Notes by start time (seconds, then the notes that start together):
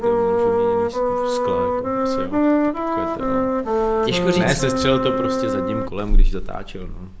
0.00 A#3
0.91 B3
1.82 C4
2.31 D4
2.73 E4
3.18 C4
3.64 A3
4.09 F3
4.57 C4